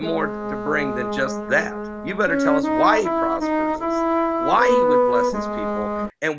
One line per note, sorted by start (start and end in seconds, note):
0.00 2.25 G#3
2.25 2.62 C#4
2.62 3.00 D#4
3.04 3.39 E4
3.39 3.77 D#4
3.79 4.55 E4
4.57 5.31 B3
5.31 6.07 G#3